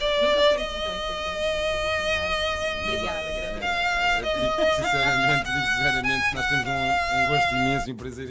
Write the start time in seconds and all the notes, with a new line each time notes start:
0.00 D5
0.57 D#5
3.61 F5
4.23 D#5
4.83 F5
5.45 F#5
6.03 G#5
6.36 F#5
6.64 F5